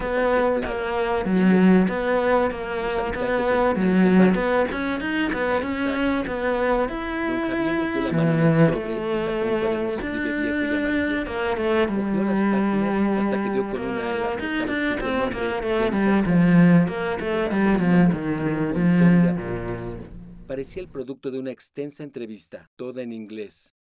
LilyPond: \new Staff \with { instrumentName = "cello" } { \time 4/4 \tempo 4 = 96 b4 ais4 fis4 b4 | ais4 b4 fis4 b8 cis'8 | dis'8 b8 cis'4 b4 e'4~ | e'4 e4 a2 |
d'2 ais8 a8 g4~ | g2 ais4 dis'8 d'8 | c'8 ais8 a8 g8 f4 ais8 a8 | g8 f8 dis4 f4 ais,4 | }